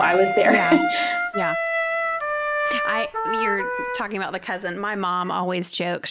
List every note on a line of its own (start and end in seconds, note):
0.00 1.32 F5
1.32 2.20 E5
2.20 3.09 D5
3.14 3.58 A4
3.58 4.02 B4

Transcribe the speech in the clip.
I was there. Yeah. yeah. I you're talking about the cousin. My mom always jokes.